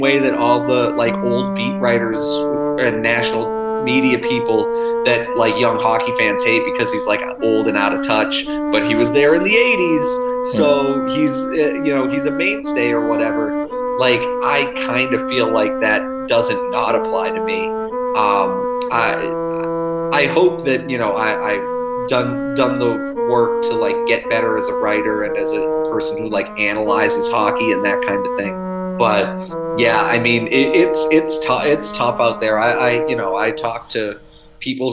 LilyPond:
\new Staff \with { instrumentName = "bassoon" } { \time 4/4 \tempo 4 = 57 d'4 g4 d4 a4 | ais4 b2 cis'4 | d'4 b4 c'4 cis'4 | d'4 b4 c'4. b8 |
a4 b4 e2 | b4 cis'4 ais4 b4 | dis4 gis8 ais8 b4 fis4 | e4 dis4 gis4 dis4 | }